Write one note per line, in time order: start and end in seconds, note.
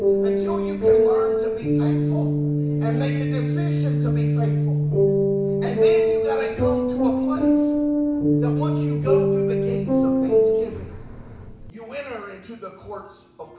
0.00 0.81 G3
0.81 1.62 A3
1.62 4.91 D3
4.93 5.75 G3
5.75 6.57 A3
6.59 6.97 B3
6.97 7.38 C4
7.39 8.21 D4
8.21 9.03 D3
9.04 9.87 G3
9.87 10.29 C4
10.29 10.70 A3